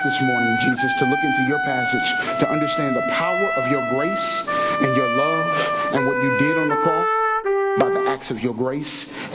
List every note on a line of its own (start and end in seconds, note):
0.00 0.74 F#5
0.76 1.49 G5
1.49 2.23 F#5
2.26 4.46 E5
4.46 5.95 D5
5.95 6.69 B4
6.69 7.43 A4
7.44 8.19 G4